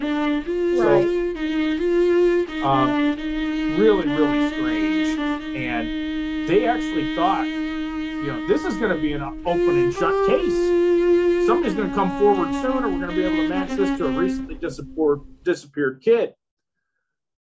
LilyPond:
\new Staff \with { instrumentName = "viola" } { \time 4/4 \tempo 4 = 133 d'4 f'2 dis'4 | f'4. dis'8 d'4 dis'4~ | dis'4 d'4 dis'4. d'8 | dis'1~ |
dis'1~ | dis'4 f'4 g'4 f'4~ | f'4.~ f'16 dis'16 cis'2~ | cis'4 dis'4 cis'16 c'16 cis'8 c'4 | }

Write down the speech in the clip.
So, Right. um, really, really strange. And they actually thought, you know, this is going to be an open and shut case. Somebody's going to come forward soon, or we're going to be able to match this to a recently disappeared disappeared kid.